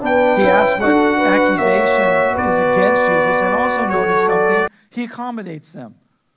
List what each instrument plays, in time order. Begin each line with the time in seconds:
0.00 tuba B3, trombone D4, horn B4, trumpet G5
0.40 tuba C#4, trombone E4
0.80 tuba D4, trombone F#4, horn A4, trumpet F#5
1.17 horn B4
1.57 tuba A#3, horn C#5, trumpet E5
2.33 tuba B3, horn B4, trumpet D5
3.89 tuba F#3, horn A4, trumpet C#5
4.28 trumpet D5